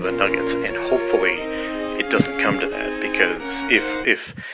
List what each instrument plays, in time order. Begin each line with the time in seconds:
0.00 cello A#2, viola C#4, violin F4 A#4
0.68 cello A#3, viola F4, violin A#4 C#5
1.35 cello C4, viola D#4, violin D#5
1.72 violin G#4
2.00 cello C#4, violin F5
2.06 viola C#4
2.70 cello C4, viola D#4, violin G#5
3.36 cello A#3, viola C#4, violin A#4 F#5
3.71 viola D#4, violin C5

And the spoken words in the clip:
the Nuggets, and hopefully it doesn't come to that because if if